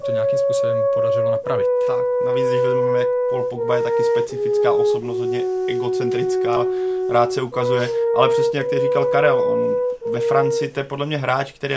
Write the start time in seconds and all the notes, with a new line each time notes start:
0.00 C#5
1.44 B4
3.56 A#4
4.29 G#4
5.01 F#4
7.52 B4
7.84 A#4
8.57 B4
10.01 A#4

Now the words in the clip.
to nějakým způsobem podařilo napravit. Tak, navíc, když vezmeme, jak Paul Pogba je taky specifická osobnost, hodně egocentrická, rád se ukazuje, ale přesně jak ty říkal Karel, on ve Francii to je podle mě hráč, který